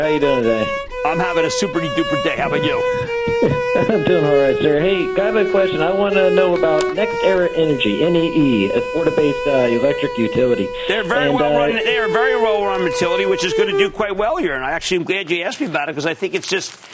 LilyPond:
\new Staff \with { instrumentName = "violin" } { \time 4/4 \tempo 4 = 138 ais'8 b'8 cis''4 b'2 | cis''4. b'4. ais'4 | b'4 gis'2 fis'4~ | fis'2 gis'4 fis'4 |
ais'4 b'2.~ | b'1~ | b'2. a'4~ | a'4 b'2 a'8 g'8 | }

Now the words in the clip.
How you doing today? I'm having a super duper day. How about you? I'm doing all right, sir. Hey, got a question. I want to know about NextEra Energy, NEE, a Florida-based uh, electric utility. They're very And, well uh, run. They are very well run utility, which is going to do quite well here. And I actually am glad you asked me about it because I think it's just